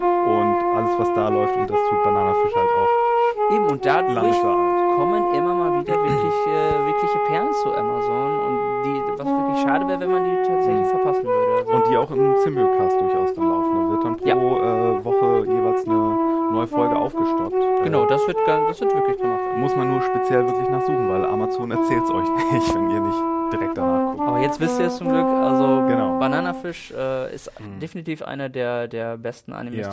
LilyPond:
\new Staff \with { instrumentName = "saxophone" } { \time 4/4 \tempo 4 = 72 f'4. fis'8 gis'4 ais'4 | gis'8 fis'8 f'2 gis'4~ | gis'2. cis'4 | fis'4. b'8 a'8 g'8 fis'4 |
e'4 fis'4 g'8 fis'8 e'4 | d'8 e'8 fis'8 gis'8 a'8 g'8 fis'4~ | fis'2 e'2~ | e'8 c'8 d'8 b8 c'2 | }